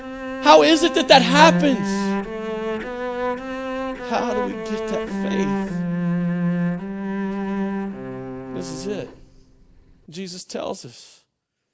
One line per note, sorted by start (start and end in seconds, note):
0.00 1.10 C4
1.10 1.67 F3
1.68 2.24 G3
2.24 2.80 A3
2.83 3.38 B3
3.38 3.95 C4
3.98 4.50 B3
4.50 5.07 A3
5.09 5.66 G3
5.69 6.78 F3
6.78 7.91 G3
7.92 9.05 C3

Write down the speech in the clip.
How is it that that happens? How do we get that faith? This is it. Jesus tells us.